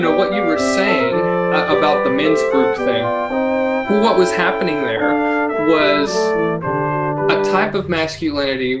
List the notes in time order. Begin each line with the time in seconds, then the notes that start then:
0.00 B3 G4 D5 G5
0.31 F5
0.55 C4 E5
0.86 A4 C5
0.99 A#4
1.10 F3 A4 D5
1.67 G3 G4 B4
2.22 A3 C5 E5
2.50 A4 F#5
2.76 B3 G4 D5 G5
3.02 F4
3.30 C4 D#4 C5
3.84 C#4 E4 A4
4.99 D4 F5
5.48 A3 E5
5.55 E4
5.79 G3
6.06 F#3 A3 D5
6.34 E3
6.61 D3 D4 G4 C5
6.90 F#4
7.15 G3 G4 B4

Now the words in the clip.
know, what you were saying uh, about the men's group thing, what was happening there was a type of masculinity